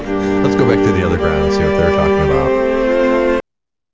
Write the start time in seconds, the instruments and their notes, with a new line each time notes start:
0.00 cello G2, viola A#3, violin D4 G4
1.17 cello G3, violin G4 D5
2.28 cello A3, viola C4, violin C5
2.86 violin F4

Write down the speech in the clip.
Let's go back to the other ground and see what they're talking about.